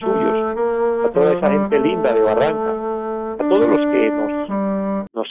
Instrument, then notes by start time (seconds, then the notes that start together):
bassoon
0.01 A3
0.55 A#3
1.14 F3
1.40 G3
1.69 A3
3.37 D4
4.48 G3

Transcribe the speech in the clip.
suyos, a toda esa gente linda de Barranca, a todos los que nos nos